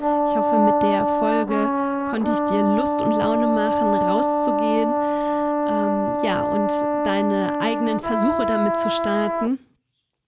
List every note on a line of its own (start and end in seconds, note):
0.00 1.46 D4
1.46 2.20 C#4
2.22 8.02 D4
8.02 9.48 E4